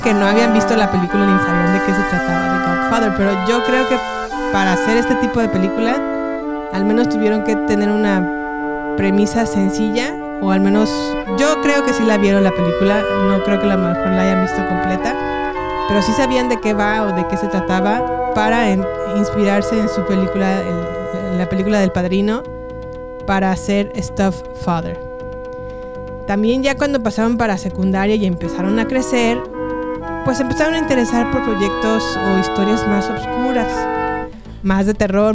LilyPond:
<<
  \new Staff \with { instrumentName = "flute" } { \time 4/4 \tempo 4 = 56 g'4 d''4 e''4 fis''4 | g''4 e''4 fis''2~ | fis''2.~ fis''8 d''8~ | d''8 e''4 fis''8 gis''8 a''4 gis''8~ |
gis''8 fis''4 e''2~ e''8~ | e''8 fis''2.~ fis''8~ | fis''1 | gis''2 fis''2 | }
  \new Staff \with { instrumentName = "oboe" } { \time 4/4 d'4 g'2 c''4 | b'4 a'2.~ | a'2 b'8 cis''4 b'8~ | b'4 a'4 b'8 c''4 b'8~ |
b'1~ | b'1~ | b'1~ | b'4 cis''2 b'8 a'8 | }
  \new Staff \with { instrumentName = "clarinet" } { \time 4/4 b4 d'4 c'4 a'4 | d'4 e'4 d'2~ | d'2~ d'8 cis'4 fis'8 | g'4 a'8 fis'2~ fis'8 |
e'4 dis'8 gis'2~ gis'8~ | gis'8 dis'2.~ dis'8~ | dis'2~ dis'8 e'8 fis'8 dis'8 | e'2. dis'4 | }
  \new Staff \with { instrumentName = "bassoon" } { \time 4/4 g4 b4 c'4 a4 | b4 cis'4 d'2 | d4. d'4 ais4 b8~ | b8 cis'4 d'4 dis'4 e'8~ |
e'8 b4 e2~ e8~ | e8 b2.~ b8~ | b2~ b8 cis'8 dis'8 b8 | e'8 dis'8 cis'8 b8 a4 b4 | }
>>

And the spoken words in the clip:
que no habían visto la película ni sabían de qué se trataba de Godfather, pero yo creo que para hacer este tipo de película, al menos tuvieron que tener una premisa sencilla, o al menos yo creo que sí la vieron la película, no creo que a lo mejor la hayan visto completa, pero sí sabían de qué va o de qué se trataba para inspirarse en su película, en la película del padrino, para hacer Stuff Father. También ya cuando pasaron para secundaria y empezaron a crecer, pues empezaron a interesar por proyectos o historias más oscuras, más de terror,